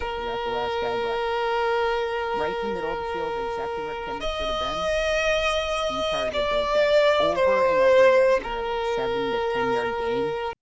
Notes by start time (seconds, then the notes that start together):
0.00 A#4
4.20 D#5
6.33 D5
7.35 C5
8.43 A#4